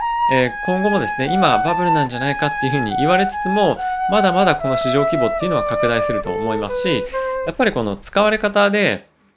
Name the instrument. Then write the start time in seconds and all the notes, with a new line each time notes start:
flute
0.00 A#5
0.44 G#5
1.25 F#5
1.66 A5
2.11 G#5
2.88 F#5
3.31 G#5
3.76 F#5
4.59 E5
5.39 D5
6.24 A4
6.67 B4
7.11 C5